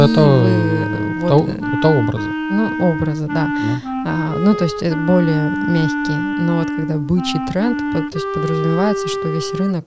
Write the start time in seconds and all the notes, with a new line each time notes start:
0.00 D#4
1.59 D4
2.13 D#4
3.26 D4
3.81 C4
4.05 D#4
4.29 G#4
4.87 D4
7.13 C4
7.57 D4
8.12 G4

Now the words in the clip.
это, проливы, э, вот, это- это образы. Ну, образы, да. ну. А, ну, то есть э, более мягкие. Но вот когда бычий тренд, то есть подразумевается, что весь рынок